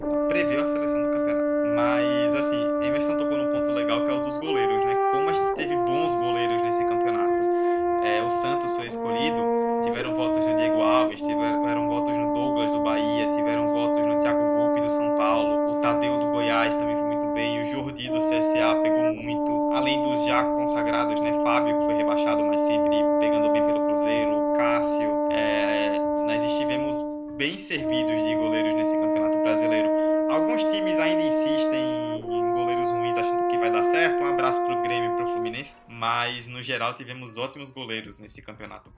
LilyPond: \new Staff \with { instrumentName = "horn" } { \time 4/4 \tempo 4 = 54 d'1 | g'4 f'2. | ais4 dis'4 d'2~ | d'1~ |
d'16 dis'4 d'2~ d'8.~ | d'1~ | d'4 dis'2.~ | dis'4 f'2. | }